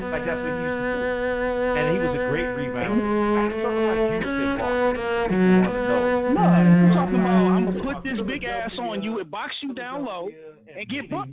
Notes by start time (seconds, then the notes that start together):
0.00 B3
2.86 G#3
3.50 A3
4.24 C#4
4.60 B3
4.95 A#3
5.29 F#3
5.65 B3
6.36 F3
7.06 F#3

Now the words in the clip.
Like that's what he used to do. And he was a great rebounder. I ain't talking about Houston Barkley. If people want to know, No, Like, you're talking I'm about I'm gonna put this big ass on you and box you down low Philadelphia and get Billy.